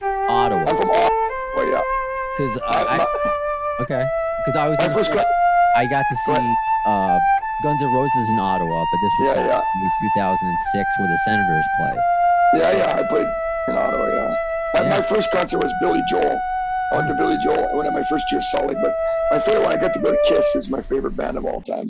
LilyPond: \new Staff \with { instrumentName = "flute" } { \time 4/4 \tempo 4 = 93 g'4 a'4 c''2 | d''2 e''2 | f''4 gis''8 a''4. g''8 a''8~ | a''4. ais''4 a''4.~ |
a''8 g''2 f''4 e''8~ | e''1 | fis''1~ | fis''4 e''2 d''4 | }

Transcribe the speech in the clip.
Ottawa. I'm from Ottawa, yeah. Because I, I okay. Because I was say, I got to see uh, Guns N' Roses in Ottawa, but this was Yeah, in 2006 where the Senators play. Yeah, yeah, I played in Ottawa. Yeah, Yeah. my first concert was Billy Joel. I went to Billy Joel. I went at my first year of solid, but my favorite one, I got to go to Kiss, who's my favorite band of all time.